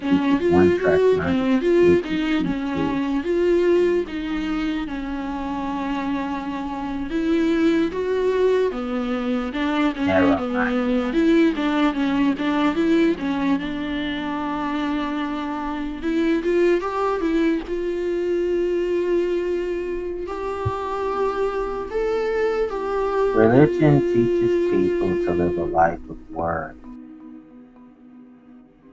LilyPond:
\new Staff \with { instrumentName = "viola" } { \time 4/4 \tempo 4 = 74 cis'8 f'8 fis'8 c'8 f'8 dis'8 cis'4 | f'4 dis'4 cis'2~ | cis'8. e'4 fis'4 b4 d'16~ | d'16 cis'8 b4 e'8 d'8 cis'8 d'8 e'16~ |
e'16 cis'8 d'2. e'16~ | e'16 f'8 g'8 e'8 f'2~ f'16~ | f'4 g'2 a'4 | g'4 f'2. | }